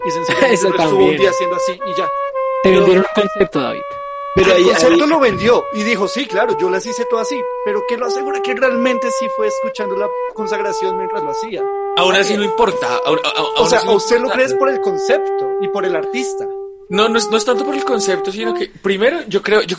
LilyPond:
\new Staff \with { instrumentName = "saxophone" } { \time 4/4 \tempo 4 = 103 b'2 c''4 cis''4 | c''4 dis''4 cis''2~ | cis''2~ cis''8. a'4 b'16~ | b'4.~ b'16 g'4 c''4~ c''16~ |
c''8. b'4 a'2 g'16~ | g'4~ g'16 a'8 b'4 a'4~ a'16~ | a'8. g'2.~ g'16~ | g'4 gis'4 g'4. f'8 | }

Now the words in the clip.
Y sencillamente lo estuvo un día haciendo así y ya. Te vendieron un concepto, David. Pero el ahí, concepto ahí- lo vendió y dijo, sí, claro, yo las hice todo así, pero ¿qué lo asegura que realmente sí fue escuchando la consagración mientras lo hacía? Aún así Nadie. no importa. O sea, no usted lo crees por el concepto y por el artista. No, no es, no es tanto por el concepto, sino que primero yo creo, yo